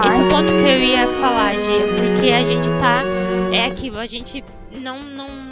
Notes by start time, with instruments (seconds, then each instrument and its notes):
0.00 cello F#3, viola F#4, violin A#4 C#5
0.36 viola E4, violin G#4
0.75 cello B3, viola D#4, violin F#4 D#5
1.14 cello A#3, viola C#4
1.50 cello G#3, viola B3, violin G#4
1.89 cello F#3
2.26 cello E3, violin C#5
2.99 cello F#3, viola A#3, violin F#4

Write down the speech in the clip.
Esse ponto que eu ia falar, Gia, porque a gente tá. É aquilo, a gente não, não,